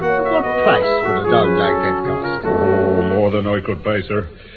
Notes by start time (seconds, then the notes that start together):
0.00 A#3 F#4 C#5 F#5
0.24 E5
0.42 B3 B4 D#5
0.64 A3
0.81 G#3 E4 E5
1.04 F#3 F#4 A4
1.21 F3 G#4 C#5
1.42 C#4 B4
1.62 F#3 A4
1.83 F#4
2.03 C#3 G#4
2.20 F4 A#4
2.41 F#3 A3 C#4 F#4